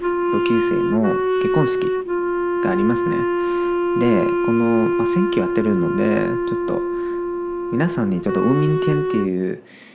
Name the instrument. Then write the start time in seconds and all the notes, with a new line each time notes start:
clarinet
0.00 F4
1.00 F#4
2.05 F4
8.25 F#4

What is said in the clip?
同級生の結婚式がありますね。でこの、まあ、選挙やってるのでちょっと皆さんにちょっとウーミンテンっていう